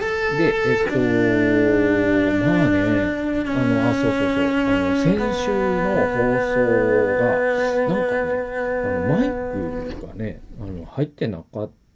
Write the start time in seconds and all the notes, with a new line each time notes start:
0.00 A4
0.88 D4
3.45 C#4
5.18 B3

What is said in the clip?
で、えっと、まあね、あの、あ、そうそうそう、あの、先週の放送が、なんかね、あの、マイクがね、あの、入ってなかっ